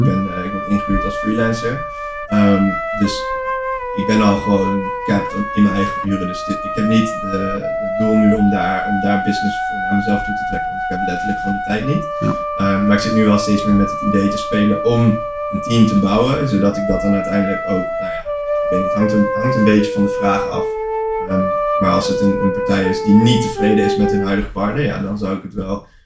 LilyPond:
\new Staff \with { instrumentName = "flute" } { \time 4/4 \tempo 4 = 79 d''2. e''4 | c''4 b'2 cis''4 | dis''2 e''4 fis''4~ | fis''2.~ fis''8 d''8~ |
d''1~ | d''2 e''2 | d''4 c''4 b'4 a'4 | d''4 b'4 a'4 g'4 | }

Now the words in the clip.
Ik, ben, eh, ik word ingehuurd als freelancer. Ehm, dus ik ben al gewoon capped in mijn eigen uren. Dus dit- ik heb niet de, het doel nu om daar, om daar business voor naar mezelf toe te trekken. Want ik heb letterlijk gewoon de tijd niet. Ja. Ehm, maar ik zit nu wel steeds meer met het idee te spelen om een team te bouwen. Zodat ik dat dan uiteindelijk ook, nou ja, ik weet niet, hangt een, hangt een beetje van de vraag af. Ehm, maar als het een, een partij is die niet tevreden is met hun huidige partner, ja, dan zou ik het wel